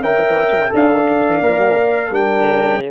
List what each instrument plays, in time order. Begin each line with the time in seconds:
0.00 tuba C#4, trombone A#4, horn E5, trumpet G5
0.69 tuba D4, trombone A4, horn D5
0.76 trumpet F5
1.41 tuba A#3, trombone A#4
2.10 tuba G3, trombone D4, horn A#4, trumpet G5